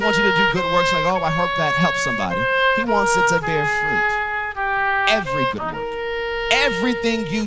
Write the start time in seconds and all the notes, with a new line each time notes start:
0.00 A#4
0.55 C5
1.14 C#5
2.29 C5
2.86 A#4
3.41 G#4
4.55 G4
5.25 C5
5.58 D#4
5.72 A#4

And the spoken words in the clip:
want you to do good works like, oh, I hope that helps somebody. He wants it to bear fruit. Every good work, everything you